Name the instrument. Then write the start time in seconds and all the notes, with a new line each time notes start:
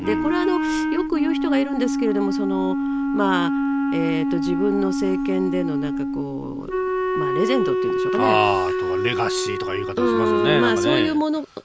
clarinet
0.00 D#4
1.09 C#4
6.67 F#4
9.96 F4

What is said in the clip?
でこれはあのよく言う人がいるんですけれどもそのまあえーと自分の政権でのなんかこうまあ、レジェンドっていうんでしょうかね。あとかレガシーとかいう方をしますよね。まあ、そういうもの、